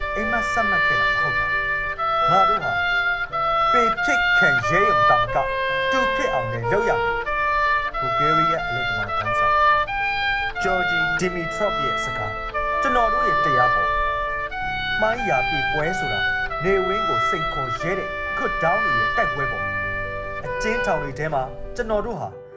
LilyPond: \new Staff \with { instrumentName = "oboe" } { \time 4/4 \tempo 4 = 91 d''2. e''4 | f''4 e''4 f''4 d''4 | c''2 ais'4 d''4 | e''4 f''8. e''16 d''4 g''4 |
f''4 e''2 d''4~ | d''2 fis''4 g''4 | fis''4 e''2 d''4~ | d''2. b'4 | }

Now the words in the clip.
အိမ်မက်ဆက်မှတ်ခဲ့တာမဟုတ်လားငါတို့ဟာပေဖြစ်ခံရဲယုံတာမကတူဖြစ်အောင်လည်းလုပ်ရမယ်ဘူဂေးရီးယားအလို့သမားကောင်းဆောင်ဂျော်ဂျီဒီမီထရော့ရဲ့စကားကျွန်တော်တို့ရဲ့တရားပေါ်မှိုင်းရာပြပွဲဆိုတာနေဝင်းကိုစိန်ခေါ်ရဲတဲ့ခွတ်ဒေါင်းတွေရဲ့တိုက်ပွဲပေါ့အကျဉ်းထောင်တွေထဲမှာကျွန်တော်တို့ဟာ